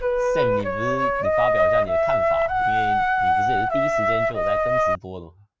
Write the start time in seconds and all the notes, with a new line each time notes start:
0.00 B4
0.64 C#5
1.22 D#5
1.86 E5
2.47 F#5
3.69 E5
4.33 D#5